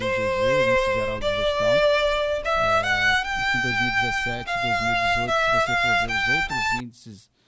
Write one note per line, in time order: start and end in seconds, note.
0.00 1.21 C5
1.21 2.42 D5
2.45 2.83 E5
2.83 3.23 F#5
3.23 4.45 G5
4.46 5.27 F5
5.27 5.66 E5
5.66 6.07 F5
6.08 6.48 G5
6.49 6.80 A5